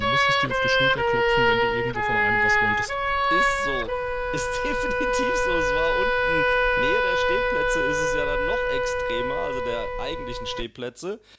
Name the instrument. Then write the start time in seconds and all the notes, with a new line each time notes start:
oboe
0.00 C#5
0.49 C5
0.96 A#4
1.94 G#4
2.88 C#5
3.87 B4